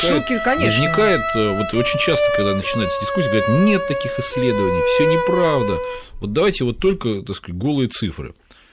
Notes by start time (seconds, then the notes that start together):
0.00 E5
1.74 D5
2.63 C#5
4.31 B4